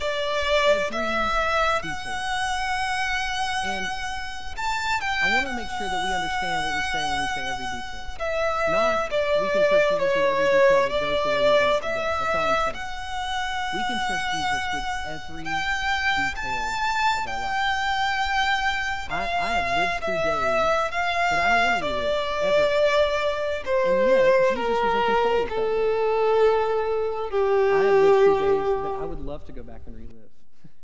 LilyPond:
\new Staff \with { instrumentName = "violin" } { \time 4/4 \tempo 4 = 66 d''4 e''4 fis''2~ | fis''4 a''8 g''8 fis''2~ | fis''4 e''4 d''4 cis''4 | d''4 e''4 fis''2~ |
fis''4 g''4 a''4 g''4~ | g''4 f''4 e''4 f''4 | d''2 c''4 ais'4 | a'2 g'2 | }